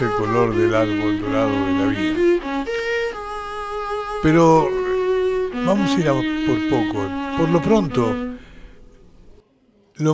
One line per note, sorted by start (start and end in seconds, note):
0.00 0.24 G#4
0.24 0.48 G4
0.53 0.72 F4
0.72 1.20 D#4
1.24 1.94 C#4
1.94 2.15 D#4
2.15 2.39 F4
2.42 2.65 C#4
2.66 3.12 A#4
3.12 4.55 G#4
4.56 5.51 F#4
5.52 5.75 B3
5.75 5.99 C#4
5.99 6.93 D#4
6.93 7.89 C#4
7.89 8.36 B3